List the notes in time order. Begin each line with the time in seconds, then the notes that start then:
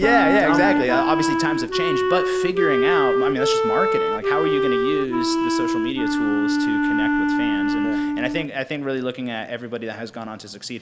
0.01 C#4
0.41 D4
0.86 E4
1.68 F#4
2.53 G4
3.35 A4
4.22 G4
5.08 E4
5.93 D4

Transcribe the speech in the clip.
yeah, yeah, dominate, exactly. yeah. Obviously, times have changed, but figuring out, I mean, that's just marketing. Like, how are you going to use the social media tools to connect with fans? And Yeah. and I think I think really looking at everybody that has gone on to succeed